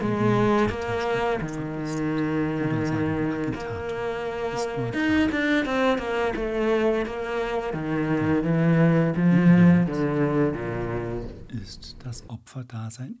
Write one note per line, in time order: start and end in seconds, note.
0.00 0.69 G#3
0.69 1.40 A#3
1.41 3.52 D#3
3.54 4.93 A#3
4.93 5.28 D#4
5.31 5.65 D4
5.65 5.98 C4
5.98 6.33 A#3
6.36 7.06 A3
7.06 7.73 A#3
7.73 8.43 D#3
8.43 9.13 E3
9.16 9.86 F3
9.86 10.53 D3
10.53 11.24 A#2